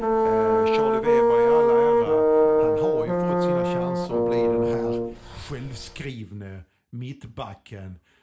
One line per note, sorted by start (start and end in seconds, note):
0.00 1.02 A3
1.03 2.05 A#3
2.05 3.06 D#3
3.06 4.07 F3
4.08 5.10 A#2